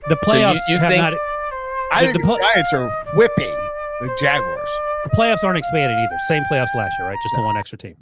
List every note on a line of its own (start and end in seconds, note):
0.02 0.52 D5
0.52 1.01 F5
1.01 1.50 D5
1.50 2.01 C5
2.02 2.52 A#4
2.52 2.78 F5
2.78 3.03 D#5
3.05 4.07 D5
4.07 4.56 C5
4.56 5.07 D5
5.08 5.59 D#5
5.60 6.09 F5
6.09 7.11 G5
7.13 7.62 A#5